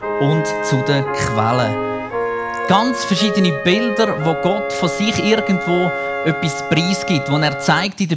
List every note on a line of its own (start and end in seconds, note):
0.00 1.06 G#3
0.00 1.06 D#4
0.00 2.11 G#4
0.00 1.05 C5
1.05 1.59 C#4
1.05 1.57 F4
1.05 2.10 G#4
1.57 2.10 C4
1.57 2.10 D#4
2.10 3.15 A#3
2.10 3.14 F4
2.10 2.62 A#4
2.10 3.15 C#5
2.62 3.67 C#5
3.14 4.20 G#3
3.14 7.87 G#4
3.14 4.18 D#5
3.69 4.20 C5
4.18 7.88 C#4
4.18 7.88 C#5
4.18 7.87 F5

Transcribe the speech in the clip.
und zu den Quellen ganz verschiedene Bilder, wo Gott von sich irgendwo etwas preisgibt, wo er zeigt in der